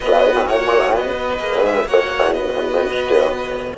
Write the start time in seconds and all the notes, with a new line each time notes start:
0.00 B3 F#4 B4 D#5
0.45 A#3 C#5 F#5
0.92 B3 B4 D#5
1.39 A#3 G#4
1.63 G#3 E5
1.84 A#3 F#4 C#5 F#5
2.32 B3 B4 D#5